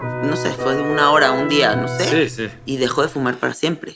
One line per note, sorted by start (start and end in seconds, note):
0.00 0.56 B2
0.00 0.58 D#4
0.00 0.54 F#4
0.00 0.56 B4
0.54 0.86 B3
0.54 1.14 F#4
0.54 2.21 B4
0.54 1.12 D#5
0.86 1.13 A3
1.12 1.41 G#3
1.12 2.25 E4
1.12 1.68 E5
1.41 1.69 E3
1.68 2.27 B2
1.68 2.24 F#5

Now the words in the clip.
no sé, fue de una hora, un día, no sé. Sí, sí. Y dejó de fumar para siempre.